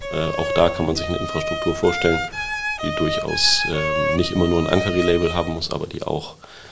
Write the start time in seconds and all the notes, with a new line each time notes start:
0.01 C#5
0.95 D#5
1.83 F5
2.32 G#5
2.78 D#5
3.28 G#5
3.72 C#5
4.18 D#5